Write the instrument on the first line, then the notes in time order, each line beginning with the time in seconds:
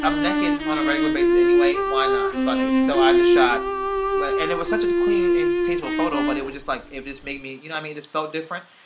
viola
0.00 D4
0.59 D#4
1.16 F4
1.73 G4
2.32 C4
2.94 F4
3.48 G4
4.65 F4
5.83 D#4
6.11 D4